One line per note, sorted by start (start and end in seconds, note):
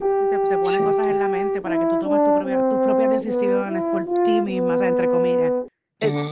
0.01 1.63 G4
1.64 2.04 E4
2.04 2.43 D4
2.43 3.24 C4
3.25 3.65 B3
3.66 4.06 E4
4.06 4.46 F4
4.46 5.68 B3